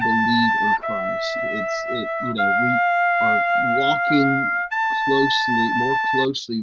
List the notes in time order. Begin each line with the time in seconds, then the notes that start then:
0.00 A5
0.82 E5
2.37 F5
4.70 A5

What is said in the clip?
believe in Christ. It's it you know we are walking closely more closely